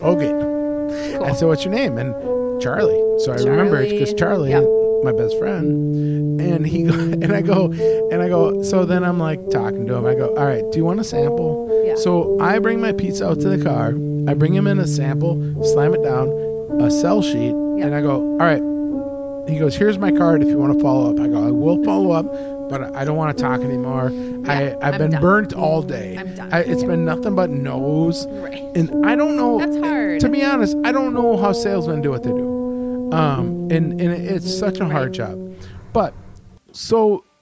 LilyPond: \new Staff \with { instrumentName = "tuba" } { \time 4/4 \tempo 4 = 54 d'4 cis'4 b8 a8 gis4 | a4 d4 e4 a8 g8 | fis8 g8 a4 ais8 a8 g4 | d2 a4 d'4~ |
d'4 cis'4 d'2 | cis'4 b4 cis'4 fis4 | b4 cis'4 d'2 | ais4 b4 f4 fis4 | }